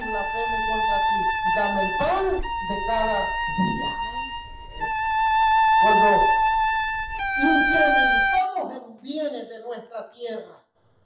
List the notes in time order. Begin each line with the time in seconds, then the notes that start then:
0.00 A5
2.42 A#5
4.80 A5
7.19 G5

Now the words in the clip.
blasfeme contra ti. Dame el pan de cada día. Cuando incrementamos en bienes de nuestra tierra